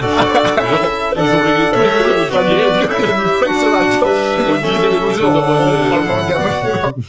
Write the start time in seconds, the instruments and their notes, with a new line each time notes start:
0.00 tuba D4, trombone F#4, clarinet A4, violin D5
0.56 tuba C#4, trombone E4, violin E5
1.15 tuba D4, trombone A4, clarinet D5, violin F#5
1.73 tuba A3, clarinet C#5, violin E5
2.02 trombone G4
2.29 tuba B3, trombone F#4, clarinet B4, violin D5
2.86 tuba C#4, trombone E4, clarinet A4, violin E5
3.16 clarinet G4
3.44 tuba D4, trombone D4, clarinet F#4, violin F#5
4.02 tuba G3, clarinet B4, violin E5
4.60 tuba A3, trombone C#4, clarinet A4
5.19 tuba D3, trombone D4, violin F#5
5.76 tuba D4
6.05 tuba C#4, trombone E4
6.33 tuba B3, trombone F#4, clarinet D5
6.62 tuba A3, clarinet C#5